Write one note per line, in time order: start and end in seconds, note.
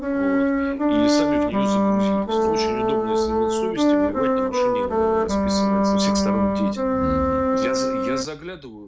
0.00 0.75 C#4
0.78 1.51 D4
1.51 2.26 G3
2.26 3.74 A3
3.74 4.12 D4
4.13 4.50 C4
4.50 4.88 B3
4.89 5.26 A3
5.27 6.75 G3
6.75 8.25 C4